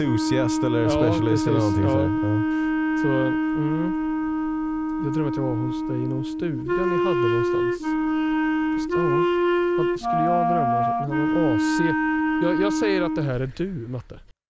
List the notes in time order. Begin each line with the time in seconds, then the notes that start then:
0.00 D#4
6.66 F4
7.79 D#4
8.87 F4
9.99 A#3
11.07 D#4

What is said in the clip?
enthusiast eller Ja, specialist eller precis. någonting Ja. Ja. så mm, jag drömde att jag var hos dig i någon stuga ni hade någonstans. Fast ja, hade, skulle jag drömma om sånt? Ni hade någon AC. Jag, jag säger att det här är du Matte.